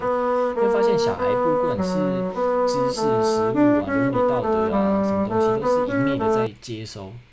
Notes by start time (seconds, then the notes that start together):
0.00 B3
0.55 A#3
1.17 B3
1.77 F#3
2.34 B3
2.96 A3
3.53 D4
3.86 C#4
4.12 B3
4.42 A3
4.70 G3
5.28 A3
5.61 B3
5.87 C#4
6.18 A3